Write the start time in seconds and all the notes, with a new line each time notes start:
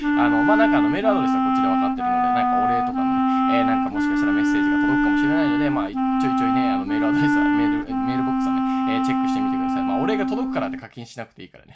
0.00 D4
1.00 C4
1.96 B3
2.92 C4
3.92 D4
5.92 C4
6.85 D4
7.87 C4